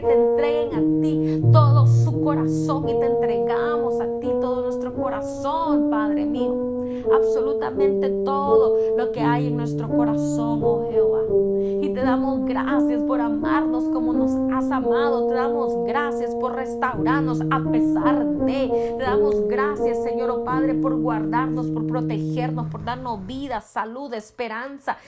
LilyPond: \new Staff \with { instrumentName = "tuba" } { \time 4/4 \tempo 4 = 85 ais4 dis4 ais,4 dis4 | ais2 b4 cis'4 | d'4 b4 a4 g4 | a4 d4 d'4 ais8 a8 |
g4 c'4 d'4 dis'4 | c'4 ais2. | dis4 dis'8 d'8 c'8 ais8 gis4 | ais4 dis2. | }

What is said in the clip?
te entreguen a ti todo su corazón y te entregamos a ti todo nuestro corazón, Padre mío absolutamente todo lo que hay en nuestro corazón, oh Jehová. Y te damos gracias por amarnos como nos has amado. Te damos gracias por restaurarnos a pesar de. Te damos gracias, Señor oh Padre, por guardarnos, por protegernos, por darnos vida, salud, esperanza.